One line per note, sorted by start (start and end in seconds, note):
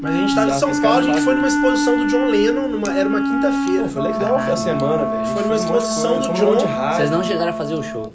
0.00 0.56 C#4
0.62 2.82 D4
2.82 3.93 C#4
3.93 8.10 A3